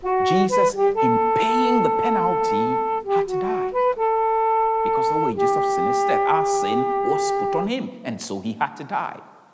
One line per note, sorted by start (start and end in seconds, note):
0.02 0.48 F#4
0.48 0.71 B4
0.73 0.94 G4
0.94 3.03 A4
3.03 3.25 G4
3.25 3.71 F#4
3.71 3.95 B4
3.96 5.34 A4
5.34 7.66 G4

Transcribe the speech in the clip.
Jesus, in paying the penalty, had to die because the wages of sin is death. Our sin was put on him, and so he had to die.